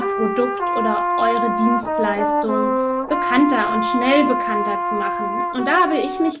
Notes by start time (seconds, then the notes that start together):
0.00 G4
0.59 F4
1.85 D#4
2.17 D4
2.45 C4
3.10 F4
5.57 F#4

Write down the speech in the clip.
Produkt oder eure Dienstleistung bekannter und schnell bekannter zu machen. Und da habe ich mich